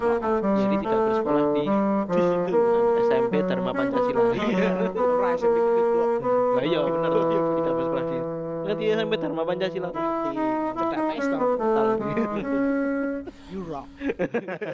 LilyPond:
\new Staff \with { instrumentName = "bassoon" } { \time 4/4 \tempo 4 = 145 ais8 a8 g4 a4 d4 | g4 f4 ais2 | fis4 cis'8 b8 ais8 gis8 fis4 | b4 ais2 b4 |
e1~ | e1 | e'4 dis'4 e'8 dis'8 cis'8 b8 | a4 gis4 cis'2 | }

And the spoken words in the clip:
Oh, oh, Yeri tidak bersekolah di di situ. SMP Dharma Pancasila. iya, ora SMP ku pitu. Lah iya bener Oh, iya, bener. Tidak bersekolah di Ngerti SMP Dharma Pancasila toh. ngerti. Hmm. Cedak PS toh. Metal Gitu. You rock.